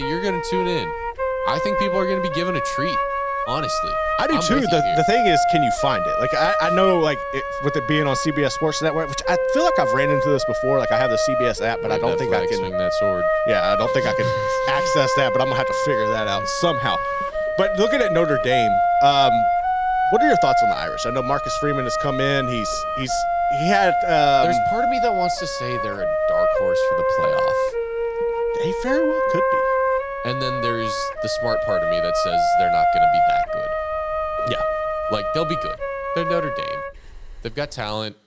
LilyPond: \new Staff \with { instrumentName = "flute" } { \time 4/4 \tempo 4 = 52 ais'4 c''4 cis''4 dis''4 | f''4 dis''4 cis''2 | c''4 dis''4 ais'4 dis''4 | c''2 cis''4 dis''4 |
f''4 fis''8 f''8 dis''2 | f''2 cis''8 dis''8 c''4 | ais'4 c''4 cis''4 dis''4 | f''4 dis''2 cis''4 | }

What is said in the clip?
You're going to tune in. I think people are going to be given a treat. Honestly, I do I'm too. The, the thing is, can you find it? Like I, I know, like it, with it being on CBS Sports Network, which I feel like I've ran into this before. Like I have the CBS app, but I don't think I can. swing that sword. Yeah, I don't think I can access that, but I'm gonna have to figure that out somehow. But looking at Notre Dame, um, what are your thoughts on the Irish? I know Marcus Freeman has come in. He's he's he had um, There's part of me that wants to say they're a dark horse for the playoff. They very well could be. And then there's the smart part of me that says they're not going to be that good. Yeah, Like they'll be good. They're Notre Dame. They've got talent.